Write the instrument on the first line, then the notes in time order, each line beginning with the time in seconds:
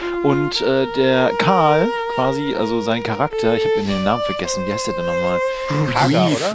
violin
0.00 F4
0.54 A#4
3.30 A4
3.88 D5
4.43 C5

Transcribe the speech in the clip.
Und äh, der Karl quasi, also sein Charakter, ich habe den Namen vergessen, wie heißt der denn nochmal? Kaga, Grief?